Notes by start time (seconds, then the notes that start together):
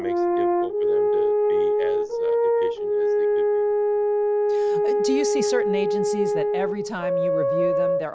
0.00 F4
0.68 G#4
2.09 A#4
2.76 G#4
6.99 C#5